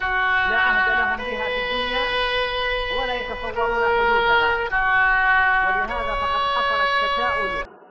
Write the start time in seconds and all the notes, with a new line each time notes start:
0.00 F#4
1.18 B4
3.55 A#4
4.70 F#4
5.88 C#5